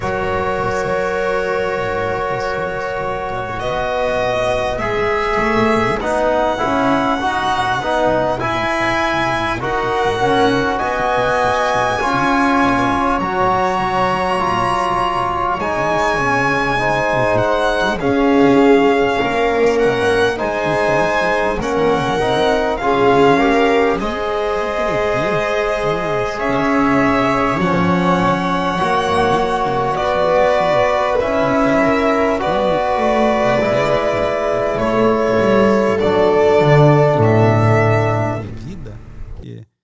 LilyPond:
<<
  \new Staff \with { instrumentName = "violin" } { \time 4/4 \tempo 4 = 50 cis''2. dis''4 | e''4 fis''2 gis''4 | fis''4 gis''2 ais''4~ | ais''4 gis''4. fis''8 f''4~ |
f''8 fis''8 gis''4 fis''4 f''4 | dis''2 e''4 fis''4~ | fis''4 d''4 e''4 d''4~ | d''4 cis''4 d''4 e''4 | }
  \new Staff \with { instrumentName = "viola" } { \time 4/4 ais'2. b'4~ | b'1 | ais'4 dis''4 cis''2~ | cis''2 c''4 gis'4 |
ais'4 c''4 ais'4 gis'8 ais'8 | c''2 cis''2~ | cis''4 b'4. ais'8 b'4~ | b'4 a'2. | }
  \new Staff \with { instrumentName = "trombone" } { \time 4/4 fis'1 | gis'4 dis'8 e'8 fis'8 dis'8 e'4 | fis'2 f'4 fis'4 | f'4 dis'8 cis'8 dis'4 cis'4~ |
cis'4 dis'4 cis'8 dis'8 f'8 g'8 | gis'2. cis'4 | fis'2 e'4 fis'4 | e'2 d'2 | }
  \new Staff \with { instrumentName = "double bass" } { \time 4/4 fis2. b4 | gis8 a8 b8 cis'8 dis'8 b8 e'4 | dis'8 cis'8 b4 cis'4 fis4~ | fis4 gis2 cis'4 |
ais4 gis4 ais8 c'8 cis'4 | gis2 cis'4 f4 | ais4 b4 cis'4 b8 a8 | gis4 a8 g8 fis8 d8 a,4 | }
>>